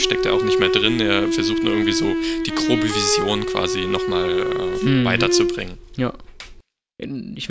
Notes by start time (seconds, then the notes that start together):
0.00 F#4
0.85 E4
2.48 D#4
2.89 G#4
3.29 F#4
5.16 F4